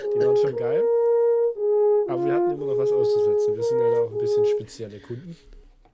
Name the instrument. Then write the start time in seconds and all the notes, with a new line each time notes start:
horn
0.00 G#4
0.53 A#4
1.55 G#4
2.05 F4
2.57 G#4
3.58 A#4
4.11 G#4